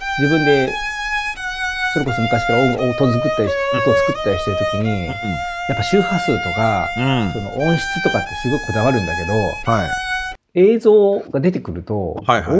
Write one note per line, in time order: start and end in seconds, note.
0.00 0.66 G5
0.66 1.35 G#5
1.36 2.05 F#5
2.07 2.76 F5
2.78 3.46 D#5
3.46 4.14 C#5
4.14 4.83 D#5
4.84 7.59 F5
7.59 8.26 G5
8.26 9.64 G#5
9.65 10.34 F#5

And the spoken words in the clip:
自分でそれこそ昔から音楽音作ったり音を作ったりしてる時に、うん。やっぱ周波数とか、うん。その音質とかってすごいこだわるんだけどはい映像が出てくると、はいはい。